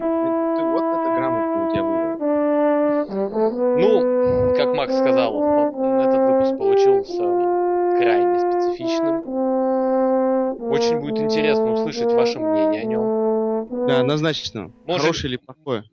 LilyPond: \new Staff \with { instrumentName = "horn" } { \time 4/4 \tempo 4 = 136 e'1~ | e'4 d'2 g8 a8 | b2. c'4 | d'4 c'2 g'4 |
f'1 | e'4 c'2. | ais4 a2 ais4 | dis'4 a2 b4 | }